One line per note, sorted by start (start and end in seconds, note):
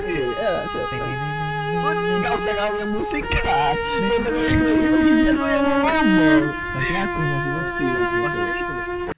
0.00 3.21 G#4
3.23 4.28 A#4
4.28 5.35 D#4
5.35 5.88 C#4
5.90 6.40 D#4
6.40 9.08 F4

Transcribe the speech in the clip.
Iya. neng, Gak usah kau yang musik kan Gak usah kau yang Kan gue yang mau ngomong Harusnya aku yang ngasih musik gitu maksudnya gitu loh